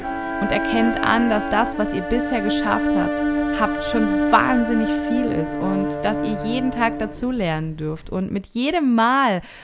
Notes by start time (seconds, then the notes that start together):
0.00 C#4 E4 A4 G5
1.72 D4 F5
5.46 D3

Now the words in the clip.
Und erkennt an, dass das, was ihr bisher geschafft habt, habt, schon wahnsinnig viel ist und dass ihr jeden Tag dazu lernen dürft. Und mit jedem Mal,